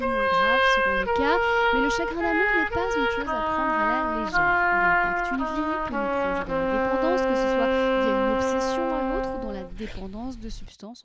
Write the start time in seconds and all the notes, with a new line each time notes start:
0.00 C5
1.06 A#4
2.19 G#4
2.70 A#4
3.25 D#4
4.31 F4
5.37 D#4
5.91 C#4
6.47 C4